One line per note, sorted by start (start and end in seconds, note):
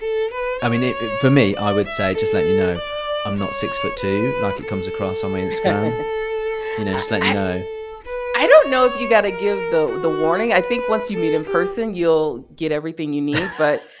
0.00 0.31 A4
0.31 0.59 B4
0.59 1.52 C#5
1.53 1.84 D5
1.85 2.14 E5
2.14 2.74 A4
2.74 3.36 D5
3.37 3.97 C#5
3.97 4.59 B4
4.61 8.02 A4
8.05 8.61 B4
8.61 9.23 C#5
9.25 9.87 A#4
9.88 10.47 F#4
10.47 11.09 B4
11.13 11.44 A4
11.46 11.77 G4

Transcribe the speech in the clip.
I mean, it, it- for me, I would say just letting you know I'm not six foot two, like it comes across on my Instagram. You know, just letting you I know. I don't know if you gotta give the the warning. I think once you meet in person, you'll get everything you need, but